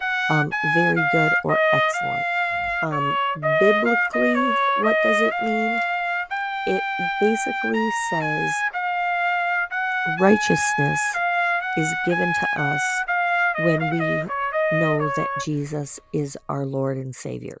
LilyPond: \new Staff \with { instrumentName = "trumpet" } { \time 4/4 \tempo 4 = 124 fis''4 gis''4 f''4 dis''4 | f''2 cis''4 dis''4 | f''8 dis''8 cis''4 dis''4 f''4~ | f''4 g''2. |
ais''4 gis''4 f''2 | fis''4 gis''2 f''4 | fis''4 gis''4 fis''4 f''4 | dis''8 f''16 fis''16 dis''8 cis''8 dis''4 cis''4 | }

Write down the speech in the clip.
Um, very good or excellent. Um, biblically what does it mean? It basically says righteousness is given to us when we know that Jesus is our Lord and Savior.